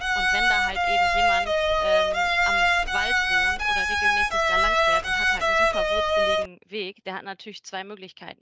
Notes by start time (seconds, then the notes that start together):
0.00 F#5
0.74 F5
1.45 D#5
2.13 F5
2.87 F#5
3.59 G#5
4.30 E5
5.03 F#5
5.40 E5
5.73 D#5